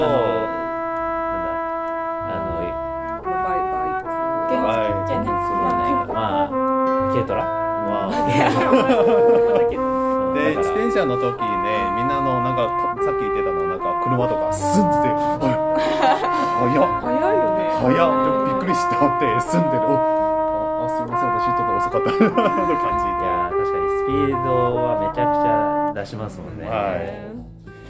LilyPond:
\new Staff \with { instrumentName = "trombone" } { \time 4/4 \tempo 4 = 74 e'1 | fis'4 e'4. f'4 e'16 d'16 | c'4 e'4 d'8 c'8 ais4 | c'4 g'4 f'2 |
g'4 f'8 dis'8 d'4 dis'4 | f'4 dis'4 c'4 f'4 | dis'2 f'4 g'8 f'8~ | f'4 g'4 f'8 dis'8 d'4 | }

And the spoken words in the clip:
あのなんだ？あの、うん。まあ、バイバイク。原付じゃない。かまあ軽トラ、まあ。車だけどね。うんで自転車の時ねみんなのなんかとさっき言ってたのはなんか車とか住んでて「おい。早っ。早いよね。早びっくりした」って住んでるおああすいません。私ちょっと遅かった。の感じいでやー確かにスピードはめちゃくちゃ出しますもんね、はい。